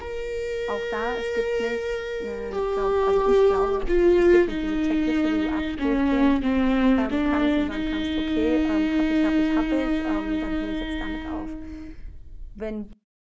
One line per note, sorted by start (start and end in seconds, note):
0.00 2.52 A#4
2.52 3.81 G4
3.88 4.48 F4
4.48 5.77 D#4
5.79 6.42 C#4
6.42 7.06 C4
7.10 7.69 D4
7.69 11.89 D#4